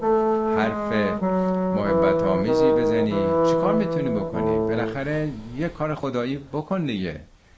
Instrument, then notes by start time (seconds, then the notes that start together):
bassoon
0.00 A3
0.61 G#3
1.20 F#3
1.83 E3
2.44 D#3
3.09 E3
4.31 A2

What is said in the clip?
حرف محبت آمیزی بزنی چیکار می‌تونی بکنی؟ بالاخره یه کار خدایی بکن دیگه.